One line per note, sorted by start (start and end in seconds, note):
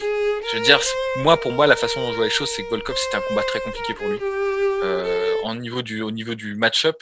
0.00 0.42 G#4
0.42 0.83 A#4
0.83 1.26 C5
1.28 2.88 A#4
2.88 3.74 C5
3.74 3.95 A#4
3.98 4.19 G#4
4.19 5.02 G4
5.02 5.45 A4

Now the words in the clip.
je veux dire, moi, pour moi, la façon dont je vois les choses, c'est que Volkov, c'était un combat très compliqué pour lui. Euh, au niveau du match-up.